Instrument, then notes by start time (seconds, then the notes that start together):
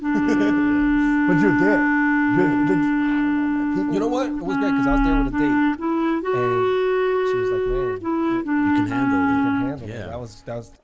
clarinet
0.00 D4
4.45 C#4
5.31 D4
5.78 E4
6.21 F#4
8.01 E4
8.43 D4
8.86 C#4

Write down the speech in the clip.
Yeah, yeah. But you're there. You're like I don't know, man. People, You know what? It was great because I was there with a date, and she was like, "Man, you, You can handle it. you can handle yeah. it." That was that was.